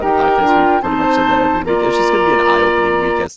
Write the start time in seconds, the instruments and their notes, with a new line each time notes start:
0.00 bassoon D#4, clarinet G4, oboe A#4, flute G5
0.40 bassoon D4, clarinet F4
0.80 bassoon C4, clarinet D#4, oboe C5, flute A5
1.64 bassoon A#3, clarinet F4, oboe D5, flute A#5